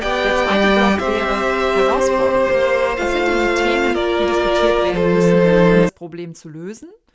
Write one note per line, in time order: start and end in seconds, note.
0.00 0.49 B3
0.00 2.95 G4
0.00 0.98 D5
0.00 0.98 G5
0.49 0.98 G3
0.98 2.47 C4
0.98 3.93 C5
0.98 1.96 E5
1.99 2.96 C5
2.49 2.97 A#3
2.96 3.95 A3
2.96 5.42 F4
2.96 3.94 F5
3.93 4.93 A#3
3.93 4.91 A#4
3.93 4.93 D5
4.93 5.89 F3
4.93 5.89 A4
4.93 5.89 C5
5.43 5.89 D#4